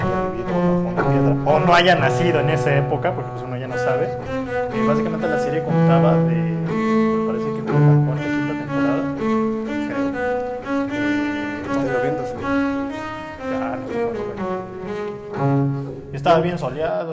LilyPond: \new Staff \with { instrumentName = "double bass" } { \time 4/4 \tempo 4 = 121 fis4 f4 cis4 fis4 | b,2.~ b,8 b8~ | b8 c'8 b8 a4 b4 e8~ | e4. a2 d8~ |
d8 d'4 cis'4 a4 d'8 | cis'8 b4 cis'8 d'4. cis'8 | b4 cis'4 dis'4 c'4 | ais8 gis8 fis4 gis4 cis4 | }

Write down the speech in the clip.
haya vivido bajo una piedra o no haya nacido en esa época, porque pues uno ya no sabe, eh, básicamente la serie contaba de, me parece que entre la cuarta y quinta temporada, creo. eh, Está con- lloviendo, señor. Sí, ya, ¿no? Ya nos tocó la lluvia, aquí. Estaba bien soleado